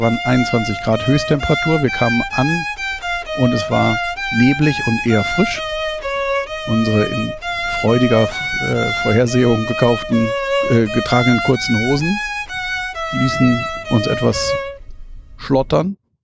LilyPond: \new Staff \with { instrumentName = "violin" } { \time 4/4 \tempo 4 = 130 f''2 dis''4 f''4 | g''4 gis''4 g''8 f''8 dis''4 | f''4 g''4 gis''4 f''4 | dis''4 cis''4 dis''2 |
f''4 dis''4 fis''4 f''4 | dis''2 cis''4. dis''8 | f''4 fis''4 gis''4 fis''4 | e''2 dis''4 cis''4 | }